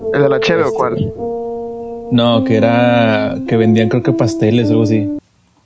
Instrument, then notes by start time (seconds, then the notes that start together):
tuba
0.00 A3
1.17 A#3
2.31 C4
3.46 F4
4.01 E4
4.60 D4